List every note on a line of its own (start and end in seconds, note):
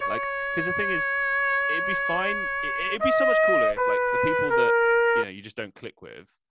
0.00 2.98 C#5
3.00 3.75 D#5
3.76 4.50 B4
4.50 5.24 A#4